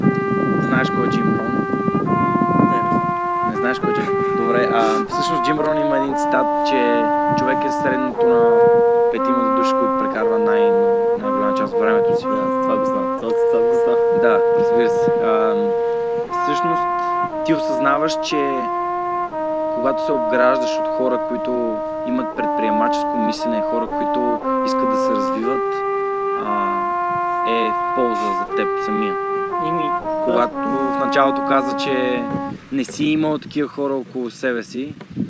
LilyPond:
\new Staff \with { instrumentName = "trombone" } { \time 4/4 \tempo 4 = 59 g'2 f'4. g'16 gis'16 | g'4 f'8 dis'8 d'2 | ais4 c'4 ais4 c'8 ais8 | c'4 ais2. |
f'4 dis'4 f'4 dis'4~ | dis'2 d'4 dis'8 d'8 | c'4 g'4 f'2 | g'4 f'8 dis'8 cis'2 | }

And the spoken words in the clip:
знаеш кой е Джим Брон? Не, не знам. Не Не знаеш кой е Джим. Добре, а всъщност Джим Рон има един цитат, че човек е средното на петимата души, които прекарва най- най-голяма част от времето си. Да, това го знам. Това, това го знам. Да, разбира се. А, всъщност ти осъзнаваш, че когато се обграждаш от хора, които имат предприемаческо мислене, хора, които искат да се развиват, а, е в полза за теб самия. Ими, Когато в началото каза, че не си имал такива хора около себе си